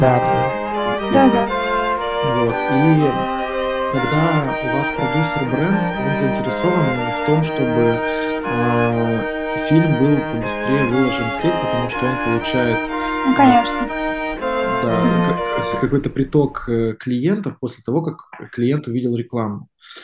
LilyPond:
<<
  \new Staff \with { instrumentName = "violin" } { \time 4/4 \tempo 4 = 121 c''4. d''8 dis''4 f''4 | d''4 g''4 dis''2 | f''4 g''4 f''4 g''4~ | g''4 f''2 g''4~ |
g''4 gis''4 g''2~ | g''4 gis''4 f''4 dis''4 | gis''4 g''4 f''2 | g''4 f''4 dis''4 d''4 | }
  \new Staff \with { instrumentName = "flute" } { \time 4/4 g'4 gis'4 ais'4 c''4 | ais'4 g'2 c''4 | ais'1~ | ais'4 c''4 ais'2~ |
ais'1~ | ais'4 c''4 gis'2 | ais'1~ | ais'4 c''4 ais'8 a'8 ais'4 | }
  \new Staff \with { instrumentName = "trombone" } { \time 4/4 dis'4. f'8 g'4 f'4~ | f'4 d'4 c'4 g'4 | f'4 dis'4 d'4 dis'8 d'8 | dis'2 d'4 dis'4~ |
dis'4 f'4 dis'2~ | dis'2 cis'4 dis'4 | f'4 dis'4 f'2 | dis'4 c'4 f'2 | }
  \new Staff \with { instrumentName = "cello" } { \time 4/4 c'8 ais8 gis4 g4 a4 | ais4 b4 c'2 | d'4 dis'4 ais4 dis8 f8 | g4 gis4 ais4 dis4 |
dis'4 d'4 dis'2 | dis4 gis4 cis'4 c'4 | d'4 dis'2 d'4 | dis'4 a4 f4 ais4 | }
>>